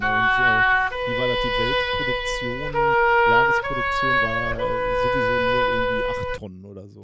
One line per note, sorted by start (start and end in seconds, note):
0.00 0.90 F#4
0.90 2.72 B4
2.73 3.62 A#4
3.62 4.53 C#5
4.57 6.38 B4